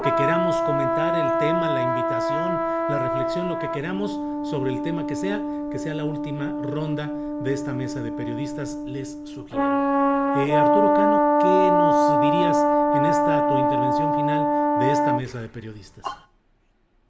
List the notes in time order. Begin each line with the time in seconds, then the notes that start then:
0.00 E4
3.80 D4
9.52 C#4
10.47 D4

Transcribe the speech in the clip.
que queramos comentar, el tema, la invitación, la reflexión, lo que queramos sobre el tema que sea, que sea la última ronda de esta mesa de periodistas, les sugiero. Eh, Arturo Cano, ¿qué nos dirías en esta tu intervención final de esta mesa de periodistas?